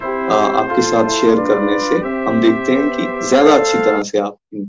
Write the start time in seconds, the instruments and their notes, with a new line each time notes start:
0.00 tuba C4, trombone E4, horn G4, trumpet C5
0.67 tuba F4, trombone F4, horn A4
1.04 tuba E4
1.34 tuba D4, horn B4, trumpet D5
2.00 tuba C4, trombone G4, horn C5, trumpet E5
2.69 tuba B3
3.37 tuba A3, trombone A4, trumpet F5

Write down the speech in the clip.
आपके साथ शेयर करने से हम देखते हैं कि ज़्यादा अच्छी तरह से आप इन